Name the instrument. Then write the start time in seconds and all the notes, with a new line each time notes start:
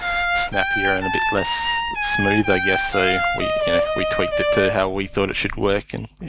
violin
0.00 F5
0.51 G5
1.01 A5
1.36 A#5
1.95 G#5
2.43 G5
2.91 F5
3.39 D#5
3.61 D5
3.84 D#5
4.31 D5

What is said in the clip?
snappier and a bit less smooth, I guess. So we you know we tweaked it to how we thought it should work, and